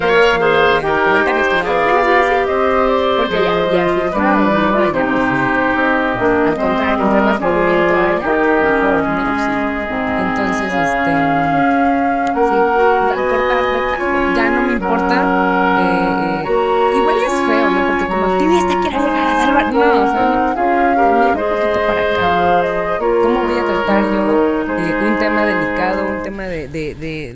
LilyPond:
<<
  \new Staff \with { instrumentName = "flute" } { \time 4/4 \tempo 4 = 73 f''4 g''4 f''4 dis''8 d''8 | dis''4 d''4 c''4 dis''4~ | dis''4 d''4 dis''2~ | dis''4 f''2 fis''4 |
gis''2 fis''2 | ais''4 gis''4 ais''4 gis''4 | fis''4 f''4 dis''4 f''8 dis''8 | cis''2 c''2 | }
  \new Staff \with { instrumentName = "oboe" } { \time 4/4 cis''8 c''8 ais'8 c''8 d''4 c''4~ | c''4 b'4 g'2 | c''8 ais'8 gis'4 g'4 gis'4~ | gis'2. ais'4 |
dis''4 cis''8 gis'8 ais'2 | cis''2. c''4 | ais'4 gis'8 ais'8 c''2 | ais'2 gis'2 | }
  \new Staff \with { instrumentName = "clarinet" } { \time 4/4 ais'8 gis'8 g'4 gis'8 g'4. | gis'8 f'8 d'8 dis'16 f'16 dis'4. d'8 | c'4 f'4 dis'8 cis'4. | c'4 cis'2~ cis'8 fis'8~ |
fis'4 f'4 cis'2 | fis'4 f'4 fis'8 f'8 dis'4 | cis'8 dis'8 f'8 g'8 gis'2 | f'4 dis'2. | }
  \new Staff \with { instrumentName = "bassoon" } { \time 4/4 ais4 dis'4 b4 c'4 | f4 g4 c4 c'8 ais8 | gis8 g8 f4 dis4 gis4 | gis,4 cis4 cis'4 ais4 |
b4 cis'4 fis2 | ais4 cis'4 fis4 gis4 | ais8 c'8 cis'4 gis4 f4 | ais8 gis8 g8 dis8 gis2 | }
>>